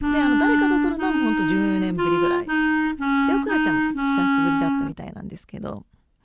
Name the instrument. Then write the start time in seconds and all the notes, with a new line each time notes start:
clarinet
0.01 D4
0.96 D#4
1.95 F4
2.45 D#4
2.98 C#4
3.46 D#4
3.93 C#4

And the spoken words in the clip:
で、あの、誰かと撮るのはもうほんと10年ぶりぐらい。で、奥葉ちゃんもちょっと久しぶりだったみたいなんですけど、